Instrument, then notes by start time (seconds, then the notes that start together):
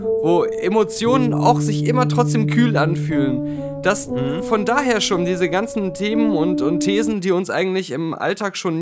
tuba
0.00 A3
1.05 D3
3.10 D4
3.55 C#4
4.08 B3
5.11 C#4
6.10 D4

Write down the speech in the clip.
wo Emotionen auch sich immer trotzdem kühl anfühlen. Dass von daher schon diese ganzen Themen und, und Thesen, die uns eigentlich im Alltag schon